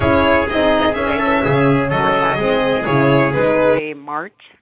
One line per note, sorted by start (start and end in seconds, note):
0.00 0.46 C#4
0.00 0.48 E4
0.00 1.18 G#4
0.00 0.48 C#5
0.49 0.95 C4
0.49 0.94 D#4
0.49 0.93 D#5
0.93 2.37 C#4
0.93 1.42 C#4
0.93 1.88 E5
1.18 1.41 A4
1.44 1.91 C#3
1.44 1.89 G#4
1.89 2.37 F#3
1.89 2.35 A4
1.89 2.84 D#5
2.35 2.85 G#3
2.35 2.85 C4
2.35 3.78 G#4
2.84 3.34 C#3
2.84 3.34 E4
2.84 3.32 C#5
3.33 3.79 G#3
3.33 3.79 D#4
3.33 3.79 B4